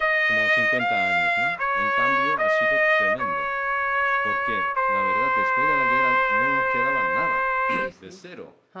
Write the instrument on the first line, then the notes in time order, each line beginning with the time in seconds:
trumpet
0.00 D#5
0.79 F5
1.58 C#5
2.38 D#5
3.19 C#5
4.75 C5